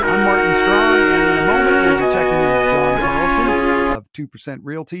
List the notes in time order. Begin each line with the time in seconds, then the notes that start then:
0.00 D#4 F#4 A#4
0.06 F#5
1.50 C#4
1.98 B3 D#5 G#5
2.98 C#4 F4 C#5
3.48 G#4